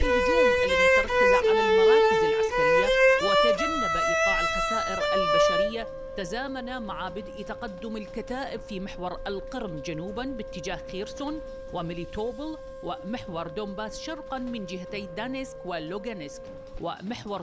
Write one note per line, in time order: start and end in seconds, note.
0.02 0.68 B4
0.68 1.04 C5
1.08 1.42 B4
1.42 2.49 A4
2.50 2.85 B4
2.85 3.19 C5
3.19 3.55 D5
3.58 5.00 E5
5.00 5.71 D5
5.71 16.78 C5